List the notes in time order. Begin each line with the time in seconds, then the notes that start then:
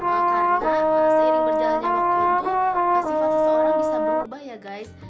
0.00 F4
0.63 D#4
1.82 F4
2.44 F#4
2.74 F4
3.04 D#4